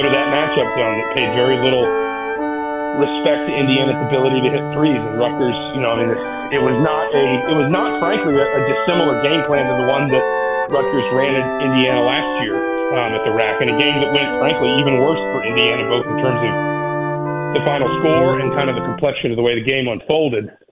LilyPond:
<<
  \new Staff \with { instrumentName = "trumpet" } { \time 4/4 \tempo 4 = 101 d''4 e''4 fis''4 g''4 | fis''1~ | fis''2~ fis''8 g''8 a''4 | g''4 fis''4 e''4 fis''4 |
g''4 a''4 ais''4 a''4~ | a''4 g''2 fis''4~ | fis''4 e''2 d''4~ | d''4 b'4 c''4 a'4 | }
  \new Staff \with { instrumentName = "horn" } { \time 4/4 a'1~ | a'1~ | a'2 b'4 cis''4 | b'4 a'8 b'8 cis''4 d''4~ |
d''4 c''4 b'4 e''4 | d''8 c''8 b'4 a'2 | b'2 a'8 g'8 f'4~ | f'2 g'4. f'8 | }
  \new Staff \with { instrumentName = "trombone" } { \time 4/4 fis'4 e'4 d'4 cis'4 | d'1~ | d'2. e'4 | d'8 e'8 fis'8 g'8 a'2 |
d'8 e'8 fis'4 g'2 | fis'4 g'4 e'4 d'4~ | d'2 cis'4 d'4~ | d'2 c'2 | }
  \new Staff \with { instrumentName = "tuba" } { \time 4/4 d'4 cis'4 b4 a4 | d'2 d2 | d'4 cis'4 b4 a4 | b8 cis'8 d'4 a4 d'8 cis'8 |
b4 a4 g4 c'4 | d'4 e'4 cis'4 d'8 cis'8 | b8 a8 g4 a4 d4~ | d2 e8 c8 f4 | }
>>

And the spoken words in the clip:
to that matchup zone that paid very little respect to Indiana's ability to hit threes and Rutgers, you know, I mean, it was not a, it was not frankly a, a dissimilar game plan to the one that Rutgers ran at Indiana last year um, at the RAC, and a game that went frankly even worse for Indiana, both in terms of the final score and kind of the complexion of the way the game unfolded.